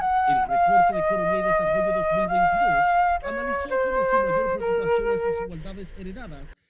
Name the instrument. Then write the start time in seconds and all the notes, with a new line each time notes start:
flute
0.00 F#5
0.47 F5
0.91 D#5
2.28 F5
3.22 C#5
3.69 C5
4.59 A#4